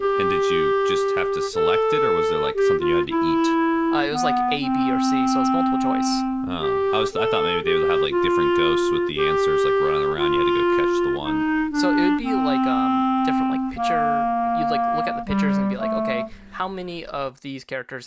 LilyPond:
\new Staff \with { instrumentName = "clarinet" } { \time 4/4 \tempo 4 = 118 g'2. a'4~ | a'4 g'8 f'8 e'2 | b4 c'2.~ | c'4 g'4 a'4 g'4 |
f'2 g'2 | f'2 dis'4 d'4 | c'2. ais4~ | ais2 g4 a4 | }